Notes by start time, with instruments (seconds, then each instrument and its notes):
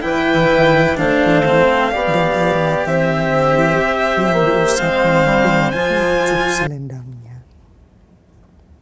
0.00 bassoon E3, cello E4, clarinet B4, violin G5
0.95 bassoon A3, cello D4, clarinet C5, violin F5
1.45 cello C4
1.91 bassoon B3, cello G4, clarinet D5
2.85 bassoon C4, clarinet C5, violin E5
4.32 bassoon A#3
4.76 bassoon G#3, cello C4, violin F5
5.24 bassoon G3
5.71 bassoon F3, cello F4, violin G#5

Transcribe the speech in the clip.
mukanya tertunduk dan air matanya mengalir yang diusapnya dengan pucuk selendangnya.